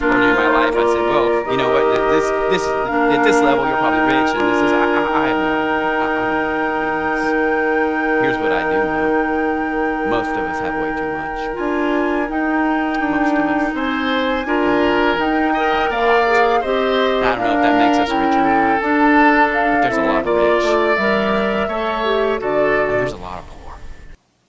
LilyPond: <<
  \new Staff \with { instrumentName = "flute" } { \time 4/4 \tempo 4 = 83 ais'8 c''8 d''4 dis''2 | f''4 g''4 gis''4 g''4~ | g''1~ | g''1 |
gis''4 g''2 gis''4~ | gis''4 g''4 f''4 dis''4 | f''4 g''4 a''4 f''8 e''8 | d''4 e''2 d''4 | }
  \new Staff \with { instrumentName = "oboe" } { \time 4/4 f'4 ais'2.~ | ais'1~ | ais'1~ | ais'1~ |
ais'2. c''4 | ais'4. dis''8 d''4 c''4 | ais'4. a'2~ a'8 | d''2 cis''4 a'4 | }
  \new Staff \with { instrumentName = "clarinet" } { \time 4/4 d'8 dis'8 f'4 g'2 | d'4 dis'4 f'4 dis'4~ | dis'1~ | dis'1 |
f'4 dis'2. | f'4 dis'8 ais'4 gis'8 g'4 | d'4 e'4 d'4. e'8 | f'4 ais'4 a'8 g'8 fis'4 | }
  \new Staff \with { instrumentName = "bassoon" } { \time 4/4 ais2 dis2 | ais4 dis'4 d'4 dis'4~ | dis'2 dis2~ | dis1 |
d'4 dis'4 d'4 c'4 | d'4 dis'4 ais4 c'4 | d'4 cis'4 d'4. c'8 | ais8 a8 g4 a4 d4 | }
>>